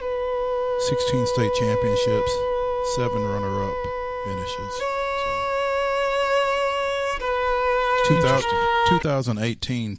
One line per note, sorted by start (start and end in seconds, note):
0.00 4.79 B4
4.79 7.19 C#5
7.19 8.39 B4
8.40 9.00 A#4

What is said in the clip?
16 state championships, seven runner up finishes. So, 2000, 2018